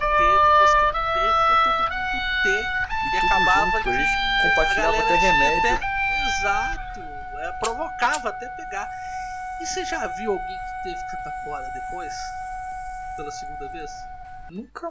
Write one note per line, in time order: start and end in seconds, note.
0.00 0.93 D5
0.93 1.90 E5
1.90 2.86 F#5
2.89 3.85 A5
3.85 4.82 G5
4.82 5.78 A5
5.81 6.76 G5
6.76 14.49 F#5